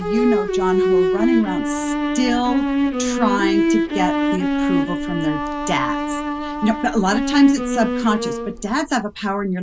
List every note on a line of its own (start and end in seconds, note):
0.00 0.48 G#4
0.48 1.19 F#4
1.19 1.43 E4
1.45 2.42 D4
2.45 2.92 C#4
2.92 3.38 B3
3.38 3.87 E4
3.90 4.38 D4
4.38 4.86 C#4
4.86 7.05 D4
7.10 7.56 C#4
7.56 8.05 B3
8.06 8.54 A#3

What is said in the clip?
you know, Jon, who are running around still trying to get the approval from their dads? You know, a lot of times it's subconscious, but dads have a power in your